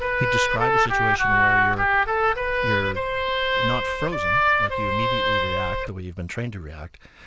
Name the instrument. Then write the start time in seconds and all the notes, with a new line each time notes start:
oboe
0.00 B4
0.59 A4
0.89 G4
1.18 F#4
1.77 G4
2.06 A4
2.36 B4
2.95 C5
4.11 D5
4.70 C5